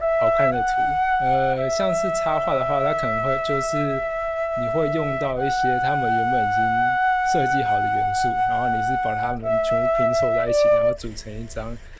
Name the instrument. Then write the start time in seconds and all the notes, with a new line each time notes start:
flute
0.00 E5
0.51 F#5
1.56 E5
5.34 F#5
9.42 E5
10.46 D5